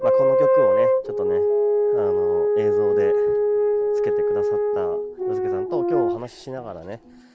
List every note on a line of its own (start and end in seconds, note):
0.00 1.03 C5
1.04 5.18 G#4
5.18 5.68 F#4
5.68 6.20 F4